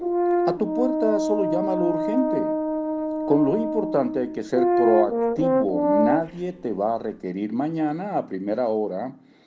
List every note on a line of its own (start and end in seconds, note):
0.00 0.56 F4
0.56 4.52 D#4
4.52 5.08 F4
5.08 5.36 A#3
5.38 5.66 C4
5.67 6.24 D4